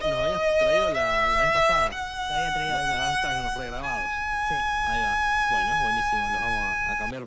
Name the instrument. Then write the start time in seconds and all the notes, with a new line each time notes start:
violin
0.00 D#5
0.94 E5
1.91 F#5
3.82 G#5